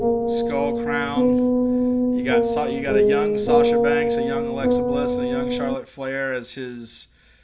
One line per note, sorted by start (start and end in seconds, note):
0.00 1.15 A#3
1.15 2.29 B3
2.29 2.87 A#3
2.87 3.45 G#3
3.46 4.61 A#3
4.63 5.75 B3